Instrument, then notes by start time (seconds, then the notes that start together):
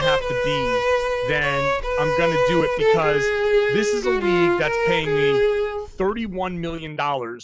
violin
0.00 C5
0.20 B4
1.41 C#5
1.83 B4
2.79 A4
3.01 G#4
4.03 F#4
4.21 F4
4.63 A#4
5.05 G#4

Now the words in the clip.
have to be, then I'm going to do it because this is a league that's paying me $31 million